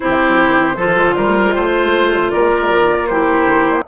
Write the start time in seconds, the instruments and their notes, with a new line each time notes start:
0.00 bassoon C4, clarinet E4, oboe G4, flute C5
0.76 bassoon F3, clarinet F4, oboe A4
1.16 bassoon G3, oboe A#4
1.55 bassoon A3, oboe C5
2.30 bassoon A#3, oboe A#4, flute D5
3.07 clarinet E4, oboe G4, flute C5